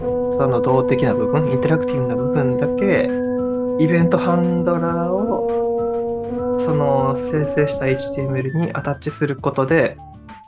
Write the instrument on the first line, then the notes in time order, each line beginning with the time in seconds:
tuba
0.00 B3
5.27 A#3
6.29 B3
7.37 C#4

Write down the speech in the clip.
その動的な部分、インタラクティブな部分だけ、イベントハンドラーを その生成した HTML にアタッチすることで、